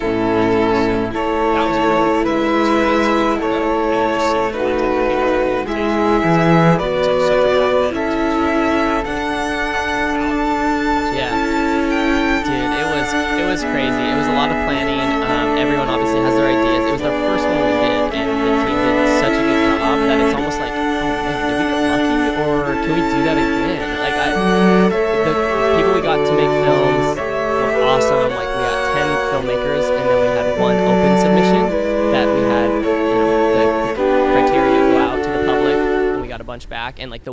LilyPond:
<<
  \new Staff \with { instrumentName = "violin" } { \time 4/4 \tempo 4 = 53 a'4 cis''4 e''4 cis''4 | b'4 e''4 d''4 e''4 | fis''4 a''4. g''8 fis''4 | e''2 cis''4 d''4 |
e''2 fis''2 | a''4 fis''4 e''4 d''4 | e''4 fis''4 d''2~ | d''4 cis''4 b'4 a'4 | }
  \new Staff \with { instrumentName = "flute" } { \time 4/4 e'4 a'4 b'4 a'4 | fis'4 gis'4 b'4 a'4~ | a'1 | gis'4 a'2 gis'4 |
a'1~ | a'4. d''8 cis''4 a'4 | cis''8 b'8 cis''4 b'4 a'4 | b'4 a'4 g'4 fis'4 | }
  \new Staff \with { instrumentName = "viola" } { \time 4/4 cis'4 e'2. | dis'4 e'4 fis'4 e'4 | d'2 e'4 d'4 | b4 cis'8 d'8 e'4 d'4 |
cis'8 d'8 e'8 cis'8 d'2 | e'4 d'8 a'4 g'8 fis'4 | g'4 fis'2. | e'2 d'8 e'8 fis'4 | }
  \new Staff \with { instrumentName = "cello" } { \time 4/4 a,4 a4 gis4 a4~ | a4 gis8 e8 b4 cis'4 | d'2 cis'4 d'4~ | d'4 a2 b4 |
a8 b8 cis'8 a8 d'2 | cis'4 d'8 fis8 a4 d4 | a4 ais4 b4 fis4 | gis4 a4 b8 cis'8 d'4 | }
>>